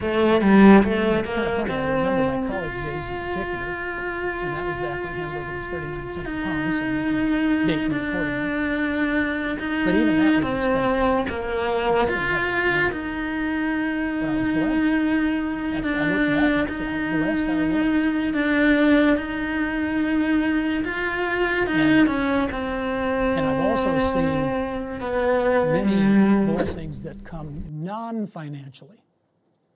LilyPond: \new Staff \with { instrumentName = "cello" } { \time 4/4 \tempo 4 = 72 a8 g8 a8 ais8 c'4 f'4~ | f'2.~ f'8 dis'8~ | dis'4. d'2 dis'8~ | dis'8 c'4 ais4 f'4 dis'8~ |
dis'2. d'4 | dis'2 d'4 dis'4~ | dis'4 f'4 dis'8 cis'8 c'4~ | c'2 b4 g4 | }